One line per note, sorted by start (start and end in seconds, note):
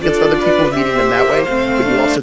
0.00 0.74 D4
0.00 0.72 F4
0.00 0.38 A4
0.00 0.70 D5
0.40 0.75 B4
0.70 1.09 C4
0.70 1.46 G4
0.70 2.18 C5
0.70 1.42 E5
1.09 1.45 A#3
1.44 2.18 A3
1.44 1.84 C4
1.44 2.17 F5
1.84 2.18 D4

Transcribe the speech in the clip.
against other people and meeting them that way, but you also